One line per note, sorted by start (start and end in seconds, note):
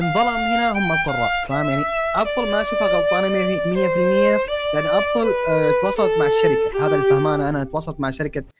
0.00 0.74 F5
0.74 1.07 G5
1.07 1.45 F5
1.50 2.25 E5
2.25 3.74 D5
3.74 4.47 C5
4.47 5.22 D5
5.22 5.96 B4
5.96 6.71 A4
6.72 7.47 G4